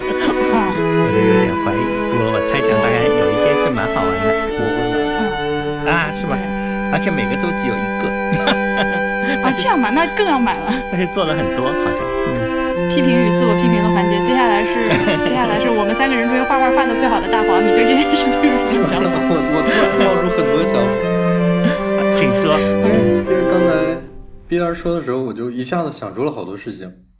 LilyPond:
<<
  \new Staff \with { instrumentName = "violin" } { \time 4/4 \tempo 4 = 80 b'2. cis''4 | d''4 e''4 fis''2 | g''1~ | g''1~ |
g''4 a''2.~ | a''4 g''2 f''4~ | f''4 e''2. | dis''8 d''2~ d''8 c''4 | }
  \new Staff \with { instrumentName = "violin" } { \time 4/4 fis'4 gis'8 a'8 b'4. a'8~ | a'8 gis'8 a'2. | b'1~ | b'2. c''4~ |
c''1 | d''2 c''8 ais'8 a'4 | g'2 c''2~ | c''2 b'4 g'4 | }
  \new Staff \with { instrumentName = "viola" } { \time 4/4 dis'4 e'2. | d'4 cis'4 d'2~ | d'1~ | d'2. e'8 f'8 |
g'8 e'8 f'2.~ | f'2 e'4 f'4 | d'4 c'4 g'4 a'4~ | a'4 g'4. f'8 e'4 | }
  \new Staff \with { instrumentName = "cello" } { \time 4/4 b4 e8 fis8 gis4 a4 | b4 a4 d'4 d4 | g1~ | g2. c'8 d'8 |
e'8 c'8 f2 f'8 e'8 | d'8 c'8 ais4 c'4 d'4 | b4 c'4. b8 a8 g8 | f4 g4 g,4 c4 | }
>>